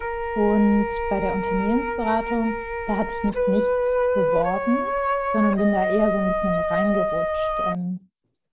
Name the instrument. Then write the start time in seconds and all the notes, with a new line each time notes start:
flute
0.00 A#4
3.34 B4
4.43 C#5
5.55 D#5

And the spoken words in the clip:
Und bei der Unternehmensberatung, da hatte ich mich nicht beworben, sondern bin da eher so ein bisschen reingerutscht. Ähm,